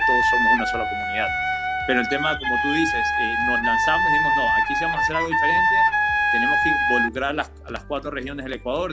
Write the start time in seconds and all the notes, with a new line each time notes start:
0.00 A5
0.58 F#5
2.42 G#5
3.63 A5
4.65 G#5
4.95 A5
5.12 B5
5.30 A5
5.91 G#5